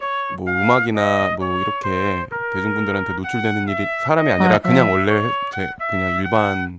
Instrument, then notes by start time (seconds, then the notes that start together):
trumpet
0.00 C#5
0.46 F5
0.94 D#5
1.40 C#5
1.83 C5
2.31 A#4
3.23 F#5
3.67 E5
4.16 D#5
4.63 E5
5.08 C#5
5.52 F#5
5.79 E5
6.23 F#5